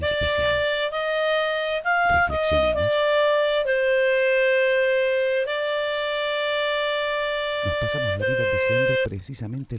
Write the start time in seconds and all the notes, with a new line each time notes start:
0.01 D5
0.91 D#5
1.83 F5
2.29 D#5
2.74 D5
3.65 C5
5.46 D5
8.19 C5